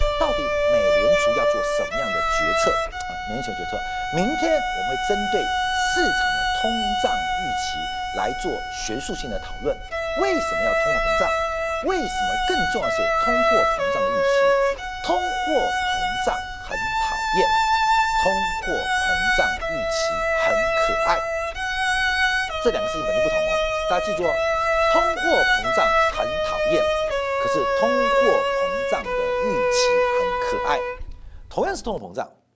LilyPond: \new Staff \with { instrumentName = "violin" } { \time 4/4 \tempo 4 = 62 d''2 e''4 fis''4~ | fis''1~ | fis''2~ fis''16 e''4.~ e''16~ | e''16 fis''4 e''4 cis''4 fis''8.~ |
fis''4~ fis''16 a''2 fis''8.~ | fis''16 e''2 fis''4 dis''8.~ | dis''4 e''4 fis''8 e''8 dis''4 | cis''2 b'2 | }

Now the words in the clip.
到底美联储要做什么样的决策？啊，美联储决策，明天我们会针对市场的通胀预期来做学术性的讨论。为什么要通货膨胀？为什么更重要的是通货膨胀的预期？通货膨胀很讨厌，通货膨胀预期很可爱。这两个事情本质不同哦，大家记住哦，通货膨胀很讨厌，可是通货膨胀的预期很可爱。同样是通货膨胀。